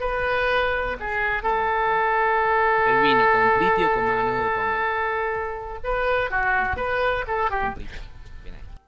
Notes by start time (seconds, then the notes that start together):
0.00 B4
0.99 G#4
1.43 A4
5.83 B4
6.30 F#4
6.76 B4
7.27 A4
7.50 G4